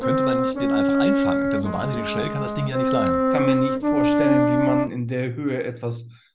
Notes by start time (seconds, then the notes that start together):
0.00 C4
0.54 C#4
1.62 G#3
2.70 C4
3.81 D4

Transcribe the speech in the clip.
Könnte man nicht den einfach einfangen? Denn so wahnsinnig schnell kann das Ding ja nicht sein. Ich kann mir nicht vorstellen, wie man in der Höhe etwas